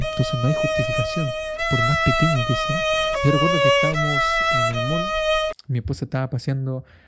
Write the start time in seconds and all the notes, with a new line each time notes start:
0.01 D#5
1.58 E5
2.35 D#5
3.14 C#5
3.93 E5
4.73 D#5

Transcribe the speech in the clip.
Entonces no hay justificación, por más pequeño que sea. Yo recuerdo que estábamos en el mall, mi esposa estaba paseando